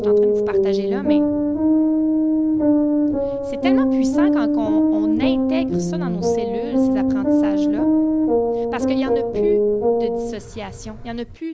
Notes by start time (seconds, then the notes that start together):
0.00 G#3
0.50 G3
1.05 D4
1.54 D#4
2.59 D4
3.12 C#4
3.61 C4
4.12 D4
4.65 D#4
5.19 C4
5.69 F3
6.21 A#3
6.71 C4
7.23 D4
7.77 D#4
8.27 A#3
8.80 C4
9.06 A#3
9.33 G#3
9.81 A#3